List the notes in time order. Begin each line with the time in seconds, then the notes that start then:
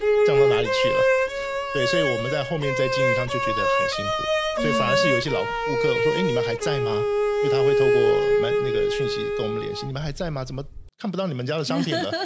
0.00 G#4
0.64 C5
1.28 C#5
2.61 C5
3.28 C#5
3.92 D#5
4.57 C#5
5.27 A#4
6.59 G#4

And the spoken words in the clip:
降到哪里去了？对，所以我们在后面在经营上就觉得很辛苦，所以反而是有一些老顾客说：“哎，你们还在吗？”因为他会透过门那个讯息跟我们联系：“你们还在吗？怎么看不到你们家的商品了？